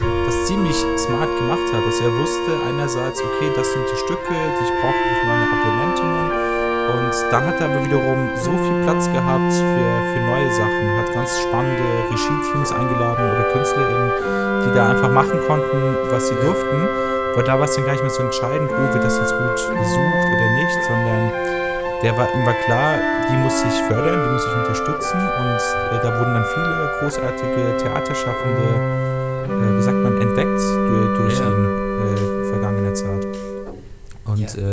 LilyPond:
<<
  \new Staff \with { instrumentName = "oboe" } { \time 4/4 \tempo 4 = 57 ais''1 | a''2 g''2 | a''1~ | a''8 g''4 f''4 e''4.~ |
e''4.~ e''16 f''4 a''4~ a''16~ | a''16 g''8 a''2 f''4 g''16~ | g''8. f''4 e''2~ e''16 | d''1 | }
  \new Staff \with { instrumentName = "flute" } { \time 4/4 cis''2. c''4~ | c''4 d''2 c''4~ | c''2.~ c''8 d''8~ | d''4. b'4 c''4.~ |
c''1~ | c''4.~ c''16 e''4 d''4~ d''16~ | d''4.~ d''16 c''2~ c''16 | b'1 | }
  \new Staff \with { instrumentName = "clarinet" } { \time 4/4 f'8 e'8 f'2 g'4 | f'2. e'4 | f'1~ | f'8 g'2.~ g'8~ |
g'4.~ g'16 f'2~ f'16~ | f'4.~ f'16 e'4 a'4 g'16~ | g'1~ | g'1 | }
  \new Staff \with { instrumentName = "double bass" } { \time 4/4 ais2. e'4 | f'8 e'8 d'8 c'8 ais4 c'4 | f2~ f8 f'8 e'8 d'8 | c'8 b4 g4 c'4.~ |
c'4.~ c'16 a4 f4 f'16~ | f'4~ f'16 e'8 d'8 cis'8 d'8 c'8 b16~ | b4.~ b16 c'4~ c'16 c4 | g1 | }
>>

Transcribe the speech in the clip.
das ziemlich smart gemacht hat, dass er wusste einerseits, okay, das sind die Stücke, die ich brauche für meine Abonnentinnen. Und dann hat er aber wiederum so viel Platz gehabt für, für neue Sachen, hat ganz spannende Regie-Teams eingeladen oder KünstlerInnen, die da einfach machen konnten, was sie Ja. durften. Weil da war es dann gar nicht mehr so entscheidend, oh, wird das jetzt gut besucht oder nicht, sondern der war, ihm war klar, die muss ich fördern, die muss ich unterstützen. Und äh, da wurden dann viele großartige Theaterschaffende, äh, wie sagt man, entdeckt durch, durch Ja. ihn äh, vergangener Zeit. Und Ja.